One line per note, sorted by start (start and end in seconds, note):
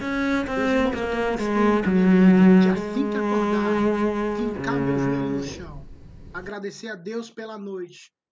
0.00 0.45 C#4
0.46 0.92 C4
0.93 1.38 A#3
1.38 1.83 G#3
1.85 2.74 F#3
2.74 4.56 G#3
4.57 5.48 C#3